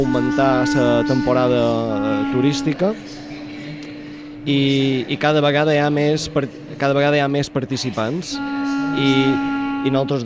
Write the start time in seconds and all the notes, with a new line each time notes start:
0.01 D4
1.85 C#4
2.77 D4
8.30 C#4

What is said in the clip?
augmentar la temporada eh, turística i, i cada vegada hi ha més cada vegada hi ha més participants i, i nosaltres